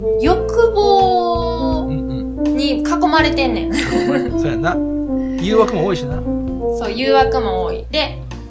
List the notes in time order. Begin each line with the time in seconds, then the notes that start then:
0.00 A3
0.80 A#3
1.58 C4
2.37 D4
3.11 E4
3.90 F4
4.31 E4
4.71 D4
5.06 C4
5.48 B3
6.24 C4
6.60 A#3
7.03 A3